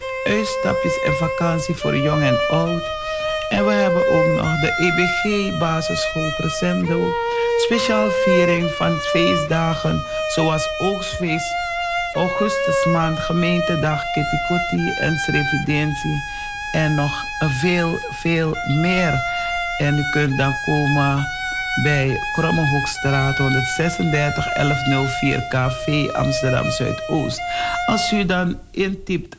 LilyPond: \new Staff \with { instrumentName = "violin" } { \time 4/4 \tempo 4 = 68 c''2 d''4 dis''4 | c''4 f''4 dis''4.~ dis''16 ais'16~ | ais'8. c''4 d''4 dis''4~ dis''16~ | dis''8. f''4 cis''4 dis''4 f''16~ |
f''8. g''4 gis''2~ gis''16~ | gis''4 f''4. fis''8 gis''4 | fis''4 gis''4 fis''4 f''4~ | f''4 dis''2 f''4 | }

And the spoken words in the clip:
uitstapjes en vakantie voor jong en oud. En we hebben ook nog de EBG Basisschool Crescendo. Speciaal viering van feestdagen zoals Oogstfeest, Augustusmaand, Gemeentedag, Kitty en Revidentie. En nog veel, veel meer. En u kunt dan komen bij Krommenhoekstraat 136 1104 KV Amsterdam Zuidoost. Als u dan intypt